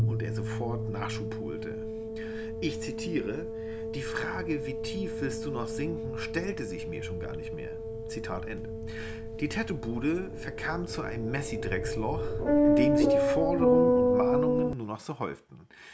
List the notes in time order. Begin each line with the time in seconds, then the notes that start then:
0.00 A3
12.45 D4
13.02 C#4
13.58 B3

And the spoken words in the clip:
und er sofort Nachschub holte. Ich zitiere, die Frage, wie tief willst du noch sinken, stellte sich mir schon gar nicht mehr. Zitat Ende. Die Tattoobude verkam zu einem Messi-Drecksloch, in dem sich die Forderungen und Mahnungen nur noch so häuften.